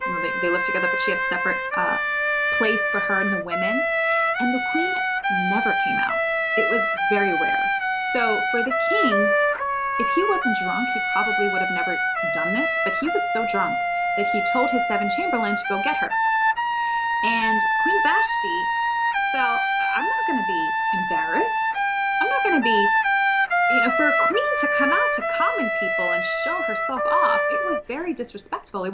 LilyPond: \new Staff \with { instrumentName = "trumpet" } { \time 4/4 \tempo 4 = 69 c''2 d''2 | e''4 fis''4 g''4 e''4 | g''4 fis''4 e''8 d''8 cis''4 | fis''2 e''4 f''4~ |
f''2 g''8 a''8 ais''4 | a''4 ais''4 g''4 a''4~ | a''4 g''4 a''8 g''8 f''8 e''8 | d''4 e''2 d''4 | }